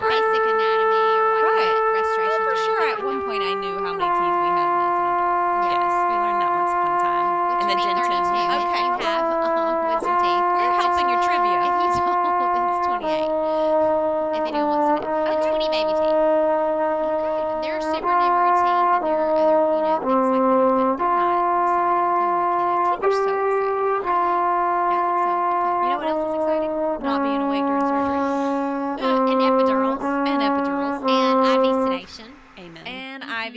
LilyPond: \new Staff \with { instrumentName = "trombone" } { \time 4/4 \tempo 4 = 60 a'2. g'4 | f'1~ | f'4 e'4 f'2~ | f'4 dis'4. d'8 dis'4~ |
dis'2 f'4 dis'4 | c'4 f'2 g'4 | f'2 dis'4 cis'4~ | cis'4 c'4 cis'4 c'4 | }